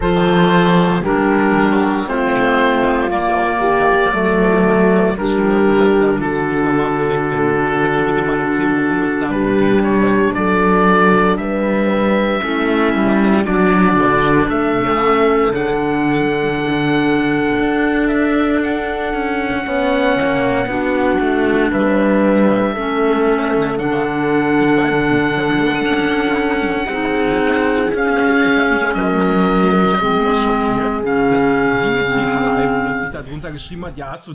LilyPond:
<<
  \new Staff \with { instrumentName = "oboe" } { \time 4/4 \tempo 4 = 58 c''4 ais'4 c''4 d''4~ | d''4 ais'4 a'2~ | a'4 b'8 cis''8 d''4 e''4~ | e''4 d''4 e''4 fis''4~ |
fis''4. e''8 fis''2~ | fis''4 e''2 fis''4~ | fis''2. f''4 | dis''2 f''2 | }
  \new Staff \with { instrumentName = "horn" } { \time 4/4 a'4 g'4 f'4. g'8 | a'4 g'4 fis'2~ | fis'4 g'4 a'4 b'4 | e'4 fis'4 a'2~ |
a'2. cis''4 | fis'4 b'4 a'2~ | a'2 gis'2 | ais'4 gis'2. | }
  \new Staff \with { instrumentName = "clarinet" } { \time 4/4 f'4 d'4 c'4 ais4 | a4 d'2.~ | d'1 | cis'4 d'4. cis'8 d'4~ |
d'2. cis'4 | d'2 cis'4 d'4~ | d'2 dis'4 cis'4~ | cis'4 c'4 cis'4 c'4 | }
  \new Staff \with { instrumentName = "cello" } { \time 4/4 f4 g4 a4 ais4 | fis4 g4 d2~ | d4 g4 fis4 g4 | a8 g8 fis8 d8 a4 d4~ |
d4 d'4. cis'8 b8 ais8 | b8 a8 g4 a4 d4~ | d4 cis'4 c'4 cis'4 | fis4 gis4 cis2 | }
>>